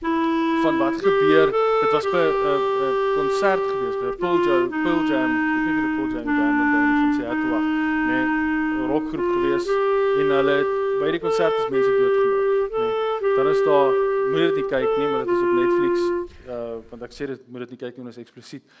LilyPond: \new Staff \with { instrumentName = "clarinet" } { \time 4/4 \tempo 4 = 118 e'2 g'4 a'4 | g'1~ | g'16 f'4 dis'2~ dis'8.~ | dis'16 d'2 dis'4.~ dis'16~ |
dis'2 f'4 g'4~ | g'2 a'4 g'4~ | g'4 a'4 g'2~ | g'4 a'4 f'2 | }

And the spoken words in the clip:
van wat gebeur. Dit was by 'n uh, 'n uh, konsert gewees by Paul Joe Paul Jam, weet nie of julle Paul Jam band onthou nie van Seattle af. Nee, 'n rockgroep gewees en hulle het by die konsert is mense doodgemaak nê. Nee. Dan is daar moet dit nie kyk nie, maar dit is op Netflix uh want ek sê dit moet dit nie kyk nie, dit is eksplisiet.